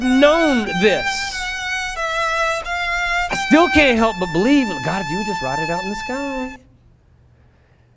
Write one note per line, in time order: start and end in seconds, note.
0.00 0.66 F#5
0.66 1.31 G5
1.31 1.96 F#5
1.96 2.62 E5
2.65 3.29 F5
3.29 3.95 G5
3.97 6.56 A5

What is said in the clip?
known this. I still can't help but believe, God, if you would just write it out in the sky,